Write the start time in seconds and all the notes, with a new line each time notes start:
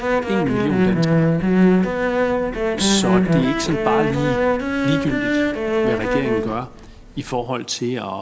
0.00 B3
0.23 A#3
0.48 G#3
0.69 F#3
0.93 E3
1.42 F#3
1.84 B3
2.54 A3
2.80 G3
3.02 F#3
3.26 E3
3.43 E4
3.71 A3
4.13 B3
4.60 C#4
5.10 D4
5.54 A3
6.02 B3
6.23 A3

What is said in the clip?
En million danskere. Så det er ikke sådan bare lige ligegyldigt, hvad regeringen gør i forhold til at,